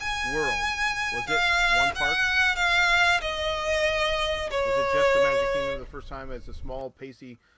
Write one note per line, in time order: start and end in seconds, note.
0.00 1.26 G#5
1.26 1.91 F5
1.95 2.55 F#5
2.55 3.20 F5
3.21 4.50 D#5
4.50 5.79 C#5